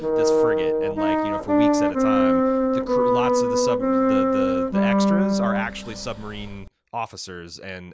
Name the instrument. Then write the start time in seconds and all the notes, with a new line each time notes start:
bassoon
0.00 D#3
0.95 D#4
1.47 D4
1.93 C4
2.85 B3
3.78 C4
4.71 G3